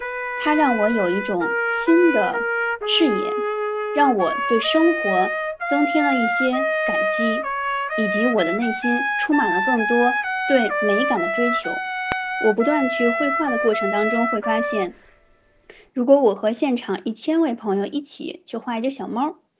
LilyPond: \new Staff \with { instrumentName = "trumpet" } { \time 4/4 \tempo 4 = 129 b'2. ais'4 | b'4 ais'4 gis'2~ | gis'4 cis''4 dis''2 | f''2 dis''2 |
cis''4 dis''4 e''8 fis''8 gis''4 | a''4 gis''4 fis''4 d''4 | e''4 fis''2 e''4~ | e''4 d''8 e''4. d''4 | }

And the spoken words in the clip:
它让我有一种新的视野，让我对生活增添了一些感激。以及我的内心充满了更多对美感的追求。我不断去绘画的过程当中，会发现，如果我和现场一千位朋友一起去画一只小猫，